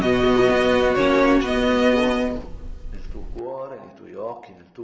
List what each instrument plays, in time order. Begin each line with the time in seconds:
0.00 cello B2, viola B3, violin F#4 D#5
0.50 cello B3
0.94 cello A#3, viola C#4, violin C#5
1.41 cello B3, viola B3, violin D#5